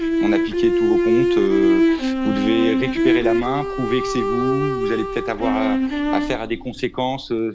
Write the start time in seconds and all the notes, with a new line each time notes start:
0.00 E4
0.52 F4
1.50 E4
1.98 C4
2.95 E4
3.22 F4
3.42 G4
5.39 C4
5.90 D4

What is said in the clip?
On a piqué tous vos comptes. Euh, vous devez récupérer la main, prouver que c'est vous. Vous allez peut-être avoir affaire à, des conséquences. Euh,